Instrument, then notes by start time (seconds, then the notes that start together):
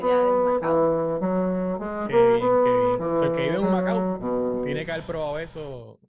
bassoon
0.00 B3
0.61 E3
1.20 F#3
1.79 G#3
2.11 A#3
2.39 B3
2.98 E3
3.60 F#3
4.19 B2